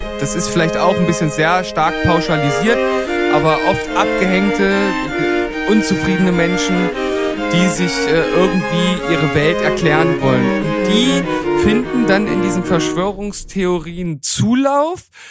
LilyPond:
<<
  \new Staff \with { instrumentName = "violin" } { \time 4/4 \tempo 4 = 147 dis''1~ | dis''8 g''4 f''4 dis''4 f''8~ | f''8 g''4 f''2 a''8~ | a''8 f''4 g''2 f''8~ |
f''4 dis''4 f''4 fis''4 | gis''2 f''4 dis''4 | cis''4 dis''8 cis''8 c''4 cis''8 b'8 | ais'8 gis'8 fis'4 f'4 fis'4 | }
  \new Staff \with { instrumentName = "violin" } { \time 4/4 c''1~ | c''8 dis''4 d''4 c''4 ais'8~ | ais'4. c''4 ais'4 c''8~ | c''8 ais'2.~ ais'8~ |
ais'8 gis'8 g'4 c''4 ais'4 | gis'4 c''4 cis''4 c''4 | gis'4 ais'4 gis'4. fis'8 | f'4 dis'4 d'4 dis'4 | }
  \new Staff \with { instrumentName = "viola" } { \time 4/4 gis'1~ | gis'8 ais'4. gis'8 g'4 f'8~ | f'8 dis'2 d'4 dis'8~ | dis'8 f'4 dis'2 d'8~ |
d'4 dis'2 cis'4 | dis'4 gis'2~ gis'8 fis'8 | f'4 dis'2 cis'8 dis'8 | f'4 ais2. | }
  \new Staff \with { instrumentName = "cello" } { \time 4/4 gis1~ | gis8 dis'4 ais4 c'4 d'8~ | d'8 dis'4 a4 ais4 c'8~ | c'8 d'4 dis'4 dis4 ais8~ |
ais8 b8 c'8 ais8 gis4 ais4 | c'4 gis4 cis'4 gis4 | cis4 g4 gis8 fis8 f8 dis8 | d4 dis4 ais,4 dis4 | }
>>